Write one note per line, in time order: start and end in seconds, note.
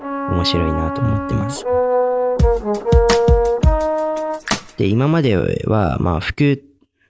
0.00 1.60 C#4
1.61 2.40 B3
2.40 2.60 A#3
2.60 2.80 G#3
2.81 3.61 A#3
3.61 4.41 D#4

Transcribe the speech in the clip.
面白いなと思ってます。で、今までは、まあ服